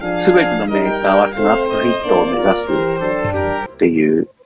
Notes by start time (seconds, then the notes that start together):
0.00 F3 D4 G#4 F5
0.67 G3 D#4 A#4 D#5
0.84 G5
1.00 D4
1.32 A3 C4 C5 F5
1.70 D#5
2.03 A#3 D4 D5
2.31 F4 A#4
2.66 E3 G4 C5
2.99 F#3 D4 A4
3.31 G3 G4 A#4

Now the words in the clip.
すべてのメーカーはスナップフィットを目指すうん。っていう